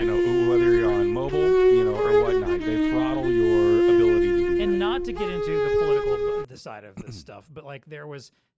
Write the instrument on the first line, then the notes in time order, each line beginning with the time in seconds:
viola
0.00 F4
1.29 F#4
1.95 G#4
2.26 F#4
2.45 F4
2.59 D#4
3.22 F4
5.16 G#4